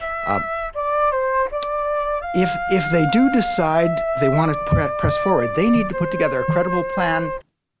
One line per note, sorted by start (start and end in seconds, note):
0.00 0.72 E5
0.74 1.11 D5
1.11 1.48 C5
1.51 2.21 D5
2.21 3.69 F5
3.72 4.43 E5
4.43 5.91 D5
5.92 7.40 C5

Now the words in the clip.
Uh, if if they do decide they want to pre- press forward, they need to put together a credible plan